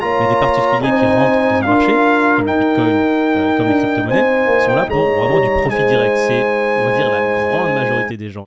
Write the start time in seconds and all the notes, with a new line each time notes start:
0.00 A#3 F4 C#5 A#5
0.82 C4 D#4 C5 G#5
1.61 D4 F4 A#4 F5
2.43 D#4 G5
3.66 D4
4.07 C4 C5 G#5
4.46 A#3
4.68 G5
4.87 G#3 C#5 A#5
5.29 G3
5.69 G#3 C5 G#5